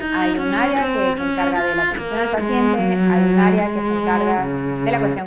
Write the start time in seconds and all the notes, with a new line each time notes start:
0.00 D#4
0.36 C#4
0.79 C4
1.17 C#4
1.56 F4
1.97 A#3
2.39 G#3
2.78 F#3
3.59 G#3
4.37 C#3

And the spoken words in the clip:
Hay un área que se encarga de la atención al paciente, hay un área que se encarga de la cuestión